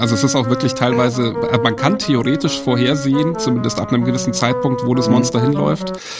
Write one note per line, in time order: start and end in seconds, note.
0.00 0.41 C#4
0.41 0.85 C4
0.88 1.10 A#3
1.12 1.32 G#3
1.32 1.76 A#3
1.76 1.98 C4
2.00 2.22 G#3
2.22 2.42 C#4
2.42 2.64 C#3
2.64 3.09 C#4
3.12 3.33 B3
3.33 3.54 A3
3.54 3.99 G#3
3.99 4.44 F#3
4.44 4.89 B3
4.92 5.32 E3
5.32 5.53 A3
5.53 5.75 G3
5.79 5.99 F#3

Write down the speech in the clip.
Also es ist auch wirklich teilweise, äh, man kann theoretisch vorhersehen, zumindest ab einem gewissen Zeitpunkt, wo das mhm. Monster mhm. hinläuft